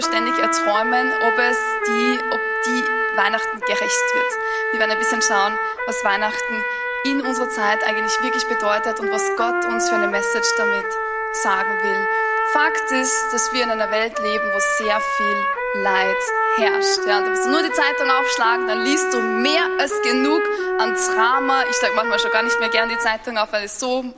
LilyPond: \new Staff \with { instrumentName = "trumpet" } { \time 4/4 \tempo 4 = 83 e'4 a'4. gis'8 a'4~ | a'4 b'4 a'2 | b'2 a'2~ | a'8 g'8 f'4 ais'4 a'4~ |
a'2.~ a'8 d''8~ | d''8 cis''4 b'4 a'8 g'8 fis'8~ | fis'8 b'4 fis'2 gis'8~ | gis'8 fis'4 b'4 ais'4. | }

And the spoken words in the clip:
ständig erträumen, ob es die, ob die Weihnachten gerecht wird. Wir werden ein bisschen schauen, was Weihnachten in unserer Zeit eigentlich wirklich bedeutet und was Gott uns für eine Message damit sagen will. Fakt ist, dass wir in einer Welt leben, wo sehr viel Leid herrscht. Ja, und da musst du nur die Zeitung aufschlagen, dann liest du mehr als genug an Drama. Ich sage manchmal schon gar nicht mehr gern die Zeitung auf, weil es so